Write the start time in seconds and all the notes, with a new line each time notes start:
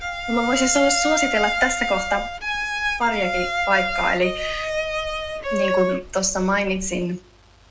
0.00 F5
2.41 G#5
3.01 F5
4.21 D#5
5.43 C#5